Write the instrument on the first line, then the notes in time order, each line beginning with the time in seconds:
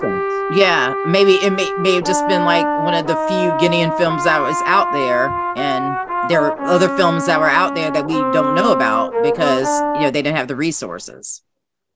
trombone
0.00 G4
2.03 D4
3.05 D#4
4.08 F4
5.56 F#4
6.08 F4
6.31 D#4
6.57 C#4
8.12 C4
9.10 A#3
9.36 C4
9.62 D4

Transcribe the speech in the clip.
wasn't. Yeah. Maybe it may, may have just been like one of the few Guinean films that was out there. And there are other films that were out there that we don't know about because, you know, they didn't have the resources.